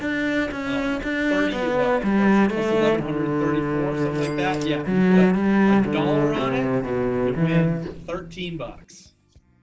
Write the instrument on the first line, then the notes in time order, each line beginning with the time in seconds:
cello
0.00 D4
0.51 C#4
1.03 D4
1.52 B3
2.03 G3
2.50 A3
2.99 D3
4.85 F#3
5.35 G3
5.85 D3
6.38 C3
6.83 B2
7.35 E3